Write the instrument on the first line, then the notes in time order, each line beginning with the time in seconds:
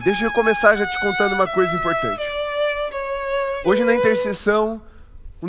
violin
0.00 G#5
0.72 F#5
1.45 E5
2.17 D5
2.91 C#5
3.64 B4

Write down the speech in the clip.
Deixa eu começar já te contando uma coisa importante. Hoje na intercessão, um